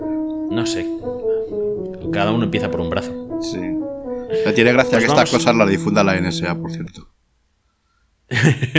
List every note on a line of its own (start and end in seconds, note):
0.00 0.49 D#4
0.49 0.99 E4
1.03 1.21 B3
1.21 1.47 A3
1.50 1.76 G#3
1.77 2.02 F#3
2.03 2.52 E3
2.52 3.28 B3
3.30 3.55 E4
3.55 3.79 D#4
3.79 4.04 C#4
4.04 4.28 B3
4.28 4.79 A3
4.79 5.30 B3
5.30 6.82 E3